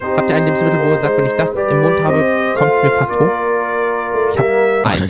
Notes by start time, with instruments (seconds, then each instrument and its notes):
0.00 tuba C4, trombone D#4, horn G4, trumpet C5
0.77 tuba A#3
1.01 tuba G#3, horn C5
1.52 tuba G3, trombone G4, horn B4, trumpet D5
2.06 tuba C4, horn C5, trumpet D#5
2.54 tuba A3, trombone F4, trumpet F5
3.07 tuba A#3, horn A#4, trumpet D5
4.12 tuba A3
4.34 tuba G3, trombone A#3, trumpet E5